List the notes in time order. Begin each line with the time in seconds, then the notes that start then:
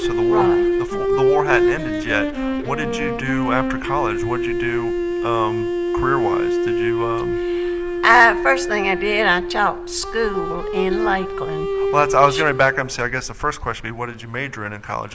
0.00 F4
0.89 G4
1.46 F4
1.76 D#4
2.06 D4
2.33 C4
2.65 A#3
3.24 C4
3.84 F4
10.02 G4
10.59 G#4
10.87 F4
11.16 G4